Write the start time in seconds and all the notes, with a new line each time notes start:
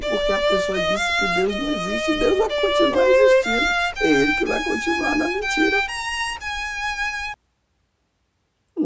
0.01 D5
0.74 D#5
0.96 F5
1.49 D#5
2.49 D5
2.94 C5
3.43 F5
3.95 G5
4.46 G#5
5.41 G5
5.88 A#5
6.40 G#5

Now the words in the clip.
porque a pessoa disse que Deus não existe, Deus vai continuar existindo. É Ele que vai continuar na mentira. Um